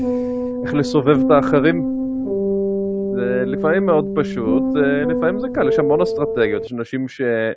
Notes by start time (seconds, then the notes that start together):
0.00 B3
1.14 C4
2.25 G3
4.45 C4
5.01 B3
5.58 A3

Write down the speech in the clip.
איך לסובב את האחרים. זה לפעמים מאוד פשוט, אה, לפעמים זה קל, יש המון אסטרטגיות, יש אנשים